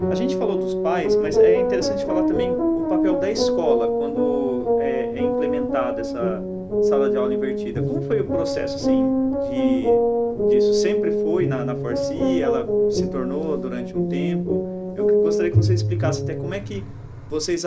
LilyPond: \new Staff \with { instrumentName = "tuba" } { \time 4/4 \tempo 4 = 116 fis2 gis8 a8 b8 cis'8 | dis'8 b8 e'8 dis'8 cis'8 b8 ais4 | b4 ais4 b4 cis'4 | fis4 gis2 cis4 |
cis'4 c'4 cis'8 c'8 ais4 | gis2 cis4 cis'8 c'8 | ais8 gis8 fis2 f4 | fis4 gis4 gis,4 cis4 | }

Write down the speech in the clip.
A gente falou dos pais, mas é interessante falar também o papel da escola quando é, é implementada essa sala de aula invertida. Como foi o processo, assim, de disso? Sempre foi na, na Forci? Ela se tornou durante um tempo? Eu gostaria que você explicasse até como é que vocês